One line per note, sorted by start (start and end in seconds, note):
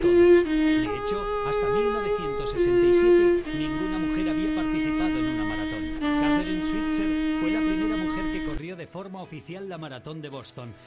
0.02 0.45 F4
0.45 0.85 D#4
0.85 2.55 G#4
2.55 3.41 F4
3.45 6.01 D#4
6.01 6.43 D4
6.43 8.57 D#4